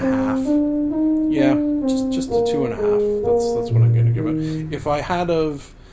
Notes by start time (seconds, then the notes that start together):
0.00 C4
0.45 D4
0.90 D#4
1.36 D4
1.81 C4
2.30 A#3
2.77 G#3
3.23 A#3
3.69 A#2
4.15 D#3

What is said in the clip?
half. Yeah, just just a two and a half. That's that's what I'm gonna give it. If I had of